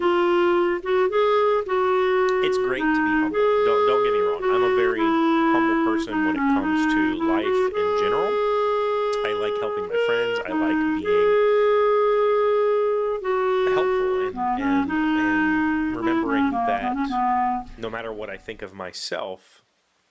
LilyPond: \new Staff \with { instrumentName = "clarinet" } { \time 4/4 \tempo 4 = 109 f'4. fis'8 gis'4 fis'4~ | fis'4 dis'4 gis'2 | fis'4 e'2 dis'8 cis'8 | dis'4 e'8 fis'8 gis'2~ |
gis'2 ais'4 dis'4 | gis'1 | fis'2 b8 cis'8 dis'4~ | dis'4 e'8 cis'8 ais8 b16 cis'16 b4 | }